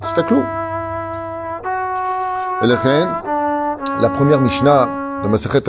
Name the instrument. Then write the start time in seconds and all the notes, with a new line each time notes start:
trombone
0.02 E4
1.63 F#4
2.70 E4
3.25 D4
3.77 C#4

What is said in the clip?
c'est à clou. Et la première Mishnah de Masechet